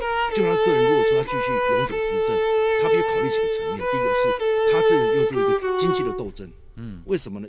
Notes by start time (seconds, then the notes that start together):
0.00 A#4
0.31 A4
1.26 B4
1.91 A4
3.79 B4
4.39 A4
5.33 G4
5.62 F#4